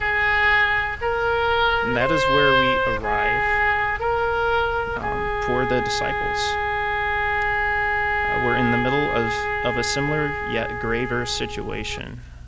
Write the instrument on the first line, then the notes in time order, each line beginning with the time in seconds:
oboe
0.00 G#4
1.00 A#4
2.00 C5
3.03 G#4
3.99 A#4
5.01 G#4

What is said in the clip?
And that is where we arrive um, for the disciples. Uh, we're in the middle of, of a similar yet graver situation.